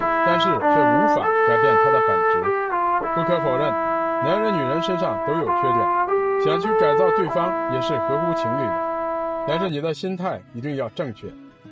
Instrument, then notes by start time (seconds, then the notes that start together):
trombone
0.00 E4
0.60 D4
1.22 A4
2.42 G4
2.71 F4
3.02 E4
5.47 F4
6.07 G4
6.63 A4
7.28 E4